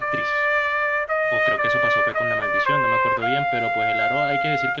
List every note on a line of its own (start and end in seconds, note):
0.00 1.06 D5
1.08 1.57 D#5
1.57 2.10 D5
2.14 2.40 D#5
2.41 2.65 D5
2.65 3.18 C5
3.21 4.77 F5